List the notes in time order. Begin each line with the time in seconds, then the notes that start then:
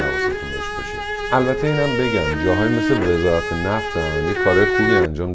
0.00 F#4
0.31 G#4
1.65 A#4
2.32 D#4
3.05 G#4
4.35 F#4